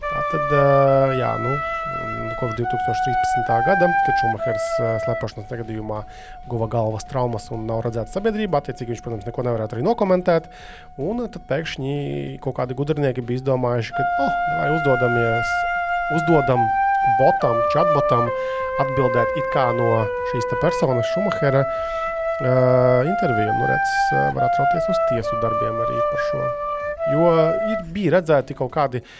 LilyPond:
\new Staff \with { instrumentName = "flute" } { \time 4/4 \tempo 4 = 69 d''4 e''2 fis''4 | g''4 e''4 fis''2~ | fis''1~ | fis''1 |
f''2. g''4 | d''4 c''2 b'4 | e''2~ e''8 f''8 g''4 | f''8 e''8 d''2 e''4 | }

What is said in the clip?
tad, ā, jā, nu, un kopš 2013. gada, kad Šumahers ā, slepošanas negadījumā guva galvas traumas un nav redzēts sabiedrībā, attiecīgi viņš, protams, neko nevarētu arī nokomentēt. Un tad pēkšņi kaut kādi gudrinieki bija izdomājuši, ka, oh, vai uzdodamies, uzdodam botam, chatbotam atbildēt it kā no šīs personas Šumahera uh, interviju. Nu, redz, var atrauties uz tiesu darbiem arī par šo. Jo ir bija redzēti kaut kādi,